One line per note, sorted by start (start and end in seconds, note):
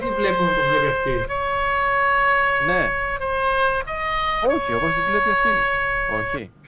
0.00 1.28 C5
1.28 3.19 C#5
3.19 3.83 C5
3.86 4.48 D#5
4.48 6.39 C#5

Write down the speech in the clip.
τη βλέπουμε όπως βλέπει αυτή; Ναι. Όχι, όπως τη βλέπει αυτή. Όχι.